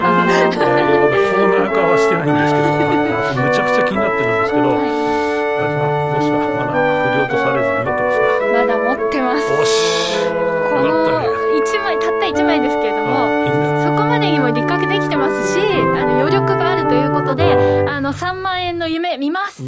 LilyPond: <<
  \new Staff \with { instrumentName = "trumpet" } { \time 4/4 \tempo 4 = 107 c''4 d''2 e''4 | fis''2 d''4 e''4 | fis''1 | g''4 fis''8 e''8 d''4 e''8 d''8 |
cis''2 b'2 | cis''2 fis''2~ | fis''2 d''4 b'4 | c''8 b'8 a'2 g'4 | }
  \new Staff \with { instrumentName = "horn" } { \time 4/4 gis'8 g'8 f'4 ais'4 a'4~ | a'2 b'4 a'4~ | a'1 | b'4 cis''4 b'2 |
a'2 b'2 | a'1~ | a'2 fis'4 g'4~ | g'2~ g'8 fis'8 d'4 | }
  \new Staff \with { instrumentName = "trombone" } { \time 4/4 f'8 dis'8 d'4 g'4 cis'4 | d'4. e'8 fis'4 e'4 | d'1~ | d'4 cis'4 fis'4 e'4~ |
e'1~ | e'2 d'2~ | d'1 | c'8 d'8 e'4 d'8. c'16 b4 | }
  \new Staff \with { instrumentName = "tuba" } { \time 4/4 f4 ais8 a8 g4 a4 | d4 d'8 cis'8 b4 cis'4 | d'2 d4 d'8 cis'8 | b4 ais4 b8 a8 gis4 |
a2 gis2 | a2 d'2 | d2. g8 fis8 | e8 d8 c4 d4 g,4 | }
>>